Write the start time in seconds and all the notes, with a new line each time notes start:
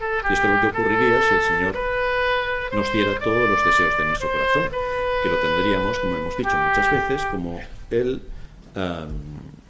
0.00 A4
0.23 G4
0.73 A4
1.74 B4
2.71 C5
3.20 D5
4.19 C5
4.72 B4
6.43 G4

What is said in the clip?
Y esto es lo que ocurriría si el Señor nos diera todos los deseos de nuestro corazón, que lo tendríamos, como hemos dicho muchas veces, como el...